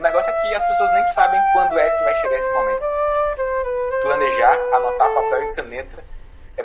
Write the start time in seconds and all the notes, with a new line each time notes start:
0.00 E5
0.57 F5
1.15 G5
1.70 E5
2.24 C5
2.80 D5
3.37 C5
3.63 B4
3.90 C5
4.45 B4
5.01 A4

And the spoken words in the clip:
negócio é que as pessoas nem sabem quando é que vai chegar esse momento. Planejar, anotar papel e caneta é,